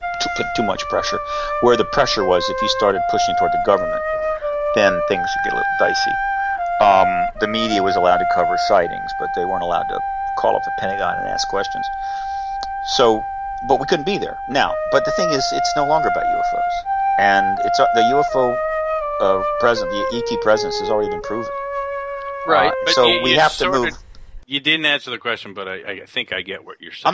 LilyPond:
\new Staff \with { instrumentName = "flute" } { \time 4/4 \tempo 4 = 82 f''4 d''2 c''4 | f''4 dis''4 d''4 g''4~ | g''4 f''4 dis''8 f''4. | g''1~ |
g''1 | dis''4 f''2 g''4 | f''4 dis''4 d''4 c''8 ais'8 | gis'4 cis''2 c''4 | }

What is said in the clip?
put too much pressure. Where the pressure was, if you started pushing toward the government, then things would get a little dicey. Um, the media was allowed to cover sightings, but they weren't allowed to call up the Pentagon and ask questions. So, but we couldn't be there now. But the thing is, it's no longer about UFOs, and it's uh, the UFO uh, presence, the ET presence, has already been proven. Right. Uh, but so you, we you have to sort of- move. you didn't answer the question, but I, I think I get what you're saying.